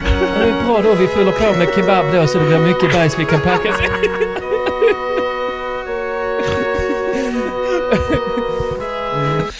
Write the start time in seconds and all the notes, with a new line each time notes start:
0.00 F#3 C#4 A#4 F#5
0.70 G#3 G#4 B4 E5
1.45 A#3 F#4 C#5
2.19 B3 B4 D#5
2.89 E3 G#4 C#5
3.65 F#3 F#4 A#4
4.38 B3 B4 D#5
5.85 A#3 C#5
7.32 B3 B4 D#5
8.04 A#3
8.75 G#3 G#4 E5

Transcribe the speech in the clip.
Ja, det är bra då, vi fyller på med kebab då så det blir mycket bajs vi kan packa. Mm,